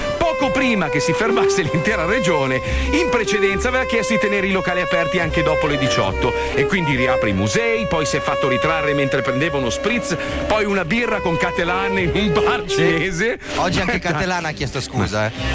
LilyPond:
\new Staff \with { instrumentName = "violin" } { \time 4/4 \tempo 4 = 147 d''8 c''4. b'4 g'4 | c''2. b'4 | g'4 c''2 cis''4~ | cis''4 c''4 d''4 ais'4 |
gis'8 ais'8 c''4 cis''2~ | cis''1~ | cis''2. b'4~ | b'8 ais'4 gis'16 g'16 gis'4 g'4 | }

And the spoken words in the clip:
poco prima che si fermasse l'intera regione, in precedenza aveva chiesto di tenere i locali aperti anche dopo le 18 e quindi riapre i musei, poi si è fatto ritrarre mentre prendeva uno spritz, poi una birra con Catelan in un bar cinese. Oggi anche Catelana ha chiesto scusa, eh.